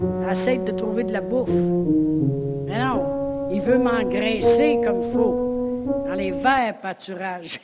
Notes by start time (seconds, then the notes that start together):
0.00 F#3
1.47 F3
1.84 D#3
2.19 C#3
2.93 C#4
3.66 B3
4.41 A#3
5.12 B3
5.85 C#4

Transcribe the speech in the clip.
Essaye de trouver de la bouffe. Mais non, il veut m'engraisser comme il faut, dans les verts pâturages.